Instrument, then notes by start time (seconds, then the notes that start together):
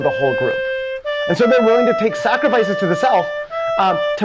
clarinet
0.00 C5
1.04 D5
1.40 E5
2.07 D5
3.49 E5
3.86 D5